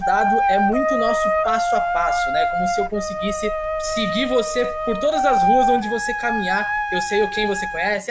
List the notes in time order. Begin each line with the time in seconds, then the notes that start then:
0.00 G5
0.72 D#5
1.44 F5
2.92 D#5
5.10 G5
5.81 G#5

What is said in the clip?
dado é muito nosso passo a passo, né? Como se eu conseguisse seguir você por todas as ruas onde você caminhar. Eu sei quem você conhece.